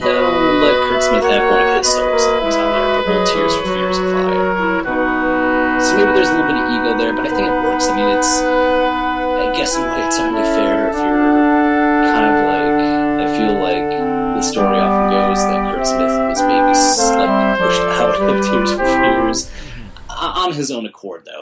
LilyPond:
<<
  \new Staff \with { instrumentName = "flute" } { \time 4/4 \tempo 4 = 99 dis''4. e''8 fis''4 dis''4 | e''4 dis''8 cis''2~ cis''8 | b'1 | fis''1 |
gis''4 e''4 fis''2~ | fis''1 | d''2 e''4 g''4 | f''8 e''8 d''2 c''4 | }
  \new Staff \with { instrumentName = "oboe" } { \time 4/4 b'2 cis''4 b'4~ | b'2. ais'4 | fis'1 | b'1~ |
b'4 a'2.~ | a'1 | g'1 | c''2 b'4 g'4 | }
  \new Staff \with { instrumentName = "clarinet" } { \time 4/4 fis'1 | e'8 fis'8 gis'4 fis'4. e'8 | dis'1~ | dis'1 |
e'2 d'2~ | d'2. c'4 | b2 c'4 d'4 | c'4 a'4 g'8 f'8 e'4 | }
  \new Staff \with { instrumentName = "bassoon" } { \time 4/4 b,4 b4 ais4 b8 ais8 | gis4 fis8 e8 fis2 | b,1 | b1 |
e'4 cis'4 d'2 | d1 | g2 c'4 b4 | a8 g8 f4 g4 c4 | }
>>